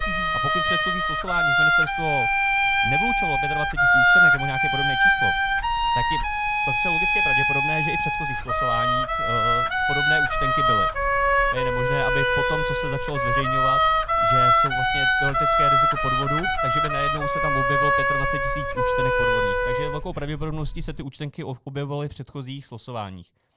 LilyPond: \new Staff \with { instrumentName = "oboe" } { \time 4/4 \tempo 4 = 96 dis''2 f''4 g''4~ | g''2 f''4 g''4~ | g''4 ais''4 gis''2~ | gis''4. dis''4 e''4 fis''8~ |
fis''8 dis''4 cis''4 b'4.~ | b'4 cis''8 dis''4 e''4 fis''8~ | fis''8 e''4 dis''8 e''16 fis''16 e''8 dis''8 cis''8~ | cis''2 b'2 | }